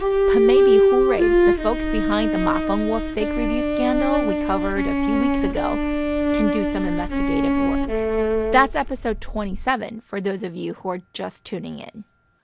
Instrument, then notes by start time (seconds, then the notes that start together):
viola
0.00 G4
1.18 F4
1.57 D#4
3.19 D4
4.74 C#4
5.55 D4
7.09 C#4
7.87 A3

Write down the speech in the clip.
But maybe Hooray, the folks behind the Ma Fengwo fake review scandal we covered a few weeks ago, can do some investigative work. That's episode 27 for those of you who are just tuning in.